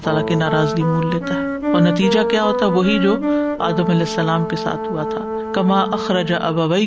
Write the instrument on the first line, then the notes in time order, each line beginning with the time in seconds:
bassoon
0.03 A2
0.44 A3
0.79 B3
1.19 C#4
1.61 D4
2.00 A#3
2.40 B3
2.80 C#4
3.20 D4
3.58 A3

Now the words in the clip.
تعالیٰ کی ناراضگی مول لیتا ہے۔ اور نتیجہ کیا ہوتا ہے؟ وہی جو آدم علیہ السلام کے ساتھ ہوا تھا۔ کما اخرجا ابوئی